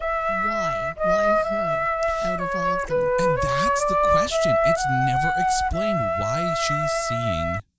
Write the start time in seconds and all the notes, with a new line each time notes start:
0.00 E5
0.96 D#5
1.43 E5
2.38 C#5
2.89 B4
3.36 C#5
3.79 D5
4.30 E5
4.76 F#5
5.72 E5